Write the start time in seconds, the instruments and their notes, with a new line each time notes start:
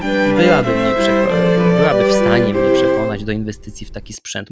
0.00 cello G3, viola D4, violin B4 G5
0.36 violin F5
0.63 cello A3, viola C4, violin C5 E5
0.95 cello G3, viola E4
1.29 cello F3, viola A4, violin D5
1.57 violin B4
1.76 violin A4
1.89 cello G3, viola G4, violin B4
2.19 viola F4
2.51 cello C3, viola E4, violin G4 C5